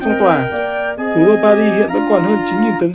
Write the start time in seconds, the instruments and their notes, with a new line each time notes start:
0.00 tuba C4, clarinet A#4, horn D#5, trumpet G5
0.51 tuba A#3, horn D5
0.97 tuba C4, clarinet G#4, horn D#5, trumpet G#5
1.43 clarinet G4
1.88 tuba D4, clarinet F4, horn F5, trumpet A#5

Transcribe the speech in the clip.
phong tỏa. Thủ đô Paris hiện vẫn còn hơn 9.000 tấn